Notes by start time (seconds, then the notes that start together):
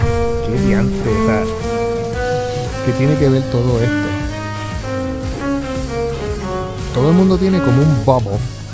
0.00 A#3
0.53 G3
1.06 A3
1.60 A#3
2.13 B3
2.71 C4
3.79 D4
4.29 D#4
4.81 C4
5.39 C#4
5.62 C4
5.87 A#3
6.19 G#3
6.41 F#3
6.98 G#3
7.50 C#4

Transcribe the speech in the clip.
qué diantre, o sea, ¿qué tiene que ver todo esto? Todo el mundo tiene como un bubble